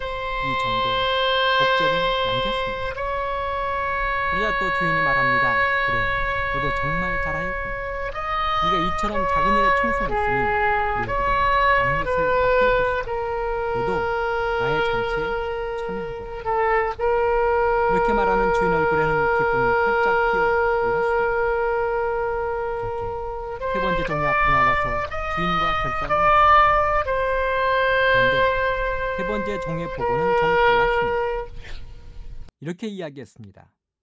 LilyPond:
\new Staff \with { instrumentName = "oboe" } { \time 4/4 \tempo 4 = 61 c''2. cis''4~ | cis''1~ | cis''16 dis''4 cis''4 gis'4 cis''8.~ | cis''16 b'4 ais'2~ ais'8.~ |
ais'8. a'8 ais'2~ ais'8.~ | ais'1 | c''8 d''4 dis''4 d''4 c''8~ | c''2~ c''8 ais'4. | }